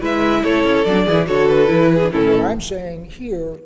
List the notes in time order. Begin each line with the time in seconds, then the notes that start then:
0.00 G#3 E4 B4 E5
0.43 A3 A4 C#5
0.63 C#4
0.84 F#3 D4 D5
1.05 E3 E4 G#4
1.26 D3 F#4 A4 C#5
1.48 B4
1.67 E3 E4
1.93 G#4
2.03 D4
2.10 A2 C#4 E4 A4